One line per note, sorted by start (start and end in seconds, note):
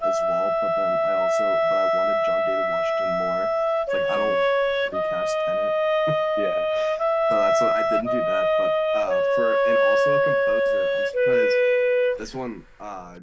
0.00 3.87 E5
3.87 4.90 C#5
4.91 6.98 D#5
6.98 8.01 E5
8.04 9.07 D#5
9.07 11.13 C#5
11.13 12.17 B4